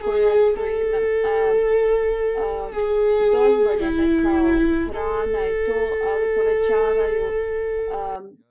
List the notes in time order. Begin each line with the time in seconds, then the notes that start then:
0.00 G#4
0.56 A4
2.72 G#4
3.80 E4
4.93 A4